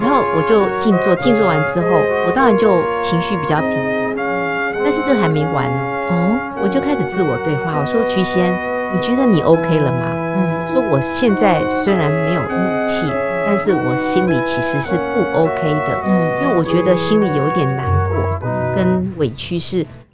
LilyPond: <<
  \new Staff \with { instrumentName = "trumpet" } { \time 4/4 \tempo 4 = 101 cis''4. dis''8 f''4 dis''4 | cis''2 dis''4 f''4 | fis''4 f''2 fis''4~ | fis''4 dis''2. |
gis''2. fis''4 | e''4 fis''4 e''4 fis''4 | gis''4 fis''4 e''4 dis''4 | cis''2. b'4 | }
  \new Staff \with { instrumentName = "horn" } { \time 4/4 gis'4 ais'8 c''8 cis''4 c''4 | ais'2 gis'2~ | gis'2. fis'4 | ais'4 b'2.~ |
b'2. c''4 | cis''4 dis''4 cis''4 b'4~ | b'4 cis''2 b'4~ | b'2 ais'4 fis'4 | }
  \new Staff \with { instrumentName = "trombone" } { \time 4/4 f'4 fis'4 gis'4. fis'8 | f'2 dis'4 cis'4 | c'4 cis'2. | fis'1 |
e'2. fis'4 | gis'2. fis'4 | e'4 cis'4 fis'2 | gis'4 fis'4. e'8 dis'4 | }
  \new Staff \with { instrumentName = "tuba" } { \time 4/4 cis'4 fis4 cis4 gis4 | ais2 c'4 cis'4 | gis4 cis'2 ais4 | fis4 b2. |
e2 e'4 dis'4 | cis'4 c'4 cis'4 dis'4 | e'4 ais2 b4 | e4 fis4 fis,4 b,4 | }
>>